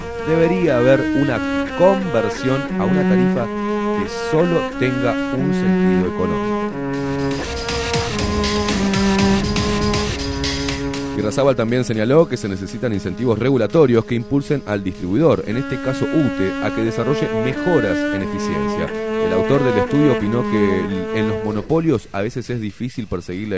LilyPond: \new Staff \with { instrumentName = "cello" } { \time 4/4 \tempo 4 = 89 ais4 dis'4 cis'8 c'8 ais8 cis'8 | fis4 gis4 ais8 c'8 cis'4 | fis4 gis4 cis4 ais4 | gis4 g4 gis4 cis4~ |
cis4 gis2.~ | gis2. cis'4~ | cis'4 a4 d'4 gis4 | a4 b8 a8 gis4 a4 | }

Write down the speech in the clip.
debería haber una conversión a una tarifa que solo tenga un sentido económico. Irrazábal también señaló que se necesitan incentivos regulatorios que impulsen al distribuidor, en este caso UTE, a que desarrolle mejoras en eficiencia. El autor del estudio opinó que en los monopolios a veces es difícil perseguir la